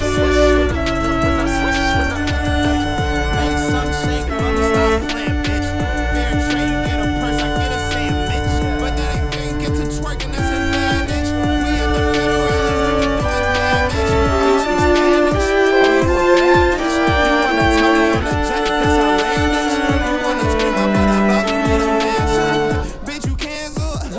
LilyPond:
<<
  \new Staff \with { instrumentName = "violin" } { \time 4/4 \tempo 4 = 84 d''4 e''4 g''4 fis''4~ | fis''2 e''4 fis''4~ | fis''1~ | fis''2~ fis''8 g''4 fis''8~ |
fis''2~ fis''8 g''4 a''8~ | a''4. g''4 a''4 g''8~ | g''4. fis''2~ fis''8~ | fis''4 e''2 fis''4 | }
  \new Staff \with { instrumentName = "violin" } { \time 4/4 a'1~ | a'1~ | a'1~ | a'1~ |
a'8 d''2. e''8~ | e''8 d''4. c''4. d''8~ | d''8 cis''4 a'2~ a'8 | b'2 a'2 | }
  \new Staff \with { instrumentName = "viola" } { \time 4/4 fis'4 e'2 d'4~ | d'2 cis'4 d'4~ | d'1~ | d'2~ d'8 e'4 d'8~ |
d'8 a'2 b'4 a'8 | g'8 f'4 g'4 f'4 e'8 | d'8 e'4 d'2~ d'8~ | d'2 cis'4 a4 | }
  \new Staff \with { instrumentName = "cello" } { \time 4/4 d'4 cis'2 d'4 | d2 a4 d'4~ | d'2 d2~ | d2~ d8 cis'4 d'8~ |
d'4. cis'4 b4 cis'8~ | cis'8 d'4 e'4 f'4 ais8~ | ais8 a4 d'2 cis'8 | b8 a8 g4 a4 d4 | }
>>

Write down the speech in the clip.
Swish, when I, when I swish, when I, hey. Make some shake for me, stop playing, bitch. Fair trade, you get a purse, I get a sandwich. But that ain't fair, you get to twerking, that's advantage. We at the federales, we was doing damage. Oh, you speak Spanish? Oh, you a bad wanna tell me on a jet? That's outlandish. You wanna scream up for the balcony, the mansion? bitch, you cancel.